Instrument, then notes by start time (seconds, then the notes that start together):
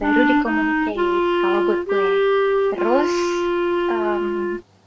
clarinet
0.01 D4
0.44 D#4
0.95 F4
1.86 G4
2.75 F4